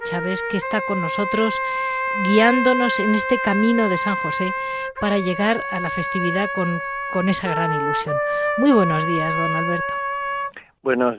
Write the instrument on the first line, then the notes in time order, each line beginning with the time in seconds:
trumpet
0.00 A#4
0.61 C5
4.96 C#5
7.44 A4
8.07 D5
8.68 C#5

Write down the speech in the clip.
Chávez que está con nosotros guiándonos en este camino de San José para llegar a la festividad con con esa gran ilusión. Muy buenos días, don Alberto. Buenos